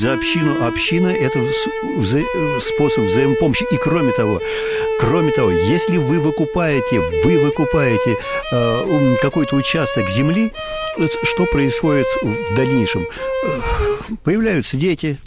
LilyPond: \new Staff \with { instrumentName = "violin" } { \time 4/4 \tempo 4 = 137 e'2 a'2~ | a'4 b'4 a'2 | b'2 a'2~ | a'2.~ a'16 b'8.~ |
b'16 a'4 b'4. cis''8 dis''8.~ | dis''16 c''4 cis''2~ cis''8. | dis''4 ais'2 c''4 | ais'2 c''4 ais'8 gis'8 | }